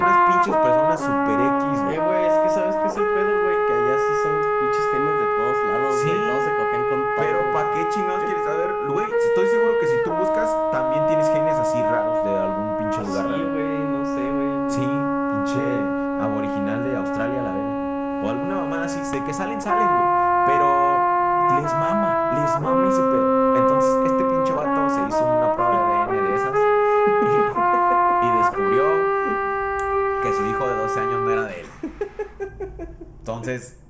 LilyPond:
\new Staff \with { instrumentName = "trombone" } { \time 4/4 \tempo 4 = 61 f'8 dis'8 cis'4 dis'4 gis'4~ | gis'1~ | gis'4~ gis'16 ais'4 dis'4.~ dis'16~ | dis'4~ dis'16 cis'2~ cis'8.~ |
cis'1 | f'2 e'4 c'4~ | c'4 cis'8 dis'8 f'8 g'8 gis'4 | f'4 g'2. | }